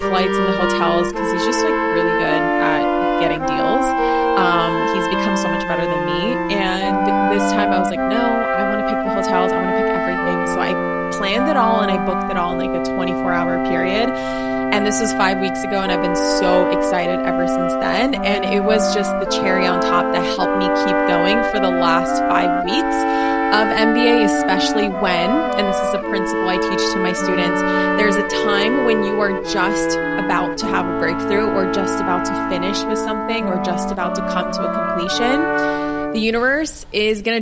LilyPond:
<<
  \new Staff \with { instrumentName = "flute" } { \time 4/4 \tempo 4 = 53 d''4 c''4 f''4 g''4 | a''2 g''8 f''8 e''4~ | e''4 d''2 e''4~ | e''2 d''4 e''4 |
d''4 c''4 d''4 e''8 f''8 | g''4 fis''4 e''8 d''8 cis''4 | d''4 b'2 a'4~ | a'2 d''2 | }
  \new Staff \with { instrumentName = "oboe" } { \time 4/4 ais'4 a'4. b'8 c''4~ | c''2 b'4 g'4 | a'2 g'2~ | g'1~ |
g'8 f'8 e'4 g'2 | a'2 b'4 a'4~ | a'2 gis'4 e'4~ | e'2 d'8 e'8 fis'4 | }
  \new Staff \with { instrumentName = "clarinet" } { \time 4/4 g'8 f'8 e'4 f'4 e'4~ | e'4 f'8 e'8 d'4 c'4~ | c'2 b4 c'4~ | c'2 d'4 c'4 |
b4 c'4 d'4 c'8 d'8 | e'4 d'8 cis'8 b4 e'4 | d'4 fis'4 e'8 d'8 cis'4~ | cis'4. b8 a4 d'4 | }
  \new Staff \with { instrumentName = "bassoon" } { \time 4/4 g4 a4 d'4 c'8 ais8 | a8 g8 f4 g4 c'4 | a4 f4 g4 c4~ | c2 b4 c'4 |
g4 a4 b4 c'4 | cis'4 d'4 gis4 a4 | fis4 d4 e4 a,4~ | a,4 a8 g8 fis4 d4 | }
>>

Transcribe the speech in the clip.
flights and the hotels because he's just like really good at getting deals. Um, he's become so much better than me. And this time I was like, no, I want to pick the hotels. I want to pick everything. So I planned it all and I booked it all in like a 24 hour period. And this was five weeks ago, and I've been so excited ever since then. And it was just the cherry on top that helped me keep going for the last five weeks of MBA, especially when, and this is a principle I teach to my students, there's a time when you are just about to have a breakthrough or just about to finish with something or just about to come to a completion. The universe is going